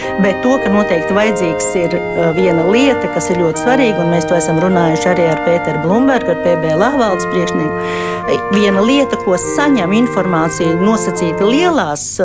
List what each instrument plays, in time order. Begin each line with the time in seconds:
0.00 tuba C4, trombone D#4, horn G4, trumpet D#5
0.58 tuba A#3
1.17 tuba G#3, horn C5, trumpet F5
1.75 tuba F3, horn G#4
2.34 tuba A#3, trombone D4, horn A#4
3.50 tuba D#3, trombone D#4, trumpet G5
4.69 tuba A#3, trombone D4, trumpet F5
5.87 tuba C4, trombone D#4, trumpet D#5
7.05 tuba F3, trombone F4, horn A4
8.22 tuba A#3, horn A#4, trumpet D5
8.82 trumpet C5
9.39 tuba D#3, trombone G4
10.58 tuba F3, trombone F4, horn A4
11.14 trombone D#4